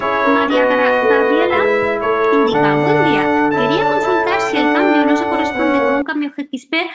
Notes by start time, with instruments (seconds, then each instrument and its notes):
0.00 tuba C#4, trombone E4, horn G#4, trumpet C#5
0.24 horn A#4
0.49 tuba B3, trombone F#4, horn B4, trumpet D#5
1.01 tuba A3
1.49 tuba G#3, trombone E4, trumpet E5
2.00 tuba A3, horn A4, trumpet C#5
2.51 tuba D3, trombone D4, trumpet F#5
3.03 tuba D4
3.50 tuba C#4, trombone E4, trumpet A5
3.79 trombone D4
4.02 trombone E4
4.30 trumpet G5
4.53 trombone D4, tuba D4, trumpet F#5
4.79 trumpet G5
5.06 trumpet F#5
5.30 tuba C#4
5.54 tuba B3, trombone C#4, horn C#5
5.78 tuba A#3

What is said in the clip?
María Gabriela indica, buen día, quería consultar si el cambio no se corresponde con un cambio GXP